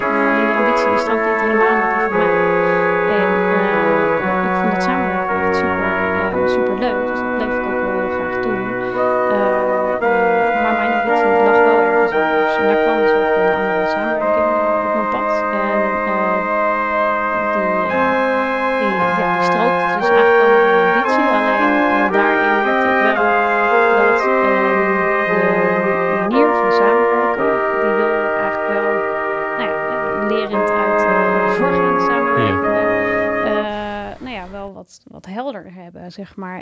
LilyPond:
<<
  \new Staff \with { instrumentName = "trumpet" } { \time 4/4 \tempo 4 = 57 cis''1~ | cis''2 b'2~ | b'8 dis''4 f''2 g''8~ | g''4. dis''2~ dis''8~ |
dis''4 gis''2 g''4 | gis''4 g''4 f''4 dis''4~ | dis''4 d''4 dis''2~ | dis''4 c''4 cis''4 dis''4 | }
  \new Staff \with { instrumentName = "trumpet" } { \time 4/4 gis'4 a'4 b'2~ | b'4 ais'4 fis'2~ | fis'4. b'4 ais'4.~ | ais'4. c''2~ c''8~ |
c''2. cis''4 | c''4 ais'8 dis''8 c''2~ | c''4 ais'2.~ | ais'4 gis'2. | }
  \new Staff \with { instrumentName = "trombone" } { \time 4/4 e'4. fis'8 gis'2 | fis'4. e'8 dis'2~ | dis'2~ dis'8 d'4 dis'8~ | dis'1~ |
dis'4 c'4 f'4 ais'4 | dis'8 f'8 g'4 gis'4 g'4 | gis'8 g'8 f'4 g'2~ | g'4 dis'4 cis'2 | }
  \new Staff \with { instrumentName = "bassoon" } { \time 4/4 cis'8 b8 a4 f4 fis8 e8 | fis4 fis,4 b,2~ | b,8 b4 ais8 gis8 ais4 dis8~ | dis4. gis2~ gis8~ |
gis2 f4 ais4 | c'8 d'8 dis'8 c'8 gis8 ais8 c'8 gis8 | f4 ais4 dis2~ | dis4 gis8 fis8 f8 cis8 gis,4 | }
>>